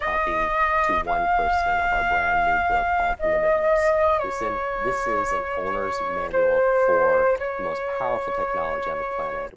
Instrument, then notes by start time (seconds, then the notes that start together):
flute
0.00 D#5
1.05 F5
3.19 D#5
4.19 C#5
6.32 C5
7.39 C#5